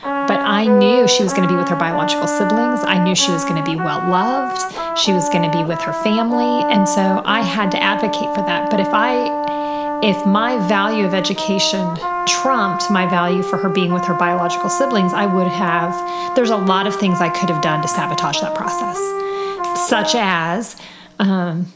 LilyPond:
\new Staff \with { instrumentName = "trombone" } { \time 4/4 \tempo 4 = 95 cis'4 b4 cis'4 d'4~ | d'4 cis'4 fis'4. e'8 | d'4 e'4 d'4. cis'8 | d'1~ |
d'2 dis'4 f'4~ | f'4 g'4 f'2~ | f'2 g'4 f'4~ | f'4 dis'8 f'8 g'4 f'8 dis'8 | }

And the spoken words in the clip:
But I knew she was going to be with her biological siblings. I knew she was going to be well loved. She was going to be with her family. And so I had to advocate for that. But if I, if my value of education trumped my value for her being with her biological siblings, I would have, there's a lot of things I could have done to sabotage that process, such as, um,